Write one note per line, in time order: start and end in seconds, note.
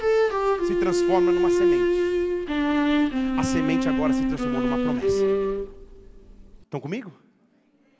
0.00 0.30 A4
0.30 0.59 G4
0.59 2.46 F4
2.47 3.10 D4
3.11 4.36 C4
4.38 5.00 B3
5.01 5.64 G3